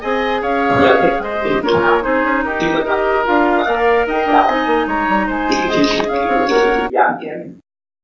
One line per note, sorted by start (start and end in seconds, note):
0.00 0.41 C4
0.00 1.41 G#4
0.00 0.41 D#5
0.00 0.42 G#5
0.41 1.19 C#4
0.41 1.22 C#5
0.41 1.22 F5
1.19 1.59 G#3
1.19 1.62 C5
1.19 1.62 D#5
1.41 1.62 G4
1.62 2.05 A#3
1.62 2.01 F4
1.62 2.03 A#4
1.62 2.02 C#5
2.01 2.24 C4
2.01 2.82 D#4
2.01 2.44 G#4
2.01 2.42 C5
2.24 2.44 C#4
2.42 3.25 D#4
2.42 2.84 G4
2.42 2.83 A#4
2.84 3.24 G4
2.84 3.65 A#4
2.84 3.25 D#5
3.24 3.67 D4
3.24 3.65 F4
3.24 4.07 F5
3.65 4.06 A#3
3.65 4.46 A#4
3.65 4.06 D5
4.06 4.25 D#4
4.06 4.87 D#5
4.06 4.46 G5
4.25 4.45 D4
4.46 4.66 C4
4.46 5.66 D#4
4.46 4.87 G#5
4.66 4.86 A#3
4.86 5.07 G#3
4.86 5.26 C#5
4.86 5.28 A#5
5.08 5.28 G3
5.26 6.09 G#3
5.26 6.07 C5
5.26 5.69 G#5
5.66 6.47 G#4
5.66 6.08 D#5
6.08 6.28 C#4
6.08 6.90 C#5
6.08 6.48 F5
6.28 6.48 C4
6.48 6.89 A#3
6.48 6.89 A#4
6.48 6.89 F#5